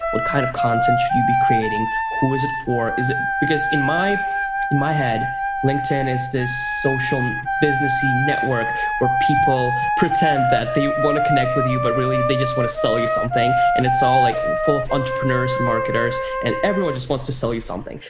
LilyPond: \new Staff \with { instrumentName = "flute" } { \time 4/4 \tempo 4 = 113 e''4 f''4 g''4 a''4~ | a''4 g''2.~ | g''1 | gis''2 g''2 |
gis''4 g''4 gis''4 g''8 f''8 | dis''4 f''8 dis''8 d''2 | dis''4 f''4 g''4 dis''4 | c''1 | }